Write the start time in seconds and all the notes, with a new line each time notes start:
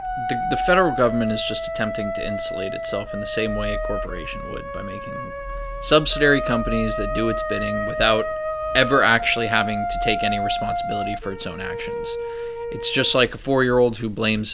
0.00 F#5
1.02 E5
3.05 D#5
4.08 C#5
6.08 D#5
9.16 F5
11.21 A#4